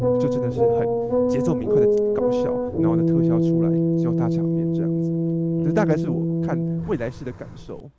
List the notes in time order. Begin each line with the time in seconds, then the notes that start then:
0.00 B3
0.57 A#3
1.09 B3
1.65 G#3
2.18 B3
2.75 E3